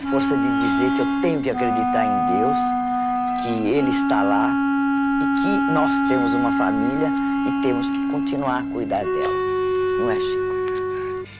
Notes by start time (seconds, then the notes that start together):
0.00 C#4
1.49 B3
3.72 C#4
9.00 F#4